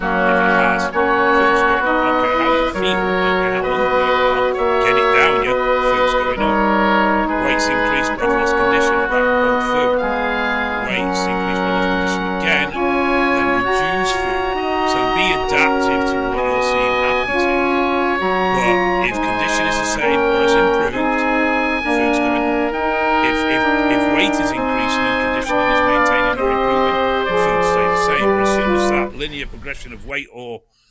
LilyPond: <<
  \new Staff \with { instrumentName = "oboe" } { \time 4/4 \tempo 4 = 66 fis'4 cis''4 dis''4 cis''4 | dis''4 e''4 dis''4 cis''4 | b'4 cis''4 dis''4 f''4 | fis''2 gis''4 ais''4~ |
ais''2 gis''2 | ais''4 gis''4 g''4 gis''4~ | gis''4 g''2 gis''4 | g''8 f''8 dis''4 d''2 | }
  \new Staff \with { instrumentName = "oboe" } { \time 4/4 cis'4 fis'4. b'8 ais'4 | b'4 cis''4 b'4 ais'4 | gis'4 fis'2 gis'4 | ais'2 cis''2 |
dis''4 ais'4 dis''4 cis''4~ | cis''4 c''4 ais'4 gis'4 | ais'2. c''4 | d''4 c''2 b'4 | }
  \new Staff \with { instrumentName = "saxophone" } { \time 4/4 ais4 cis'4 dis'8 e'8 fis'4~ | fis'2. dis'4~ | dis'4 cis'4 b2 | cis'2 f'4 fis'4~ |
fis'2. f'4 | fis'8 f'8 dis'4 cis'4 dis'4 | ais4 dis'2. | d'4 g'4 gis'4 g'8 f'8 | }
  \new Staff \with { instrumentName = "bassoon" } { \time 4/4 fis4 ais4 b4 fis4 | b4 ais4 b4 g4 | gis4 ais4 b4 gis4 | fis2 cis'4 fis'8 f'8 |
dis'4 cis'4 b4 cis'4 | fis4 gis4 ais4 c'4 | d'4 dis'4 d'4 c'4 | b4 c'4 f4 g4 | }
>>